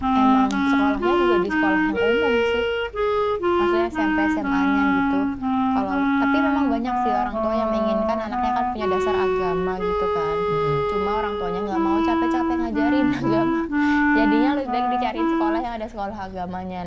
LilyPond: \new Staff \with { instrumentName = "clarinet" } { \time 4/4 \tempo 4 = 123 c'4 cis'4 f'4 dis'4 | ais'2 gis'4 f'4 | dis'4 cis'2 c'4 | cis'2 b4 a4~ |
a4 b4 fis'2 | gis'1 | e'2 d'4 e'4 | d'2 b4 e'4 | }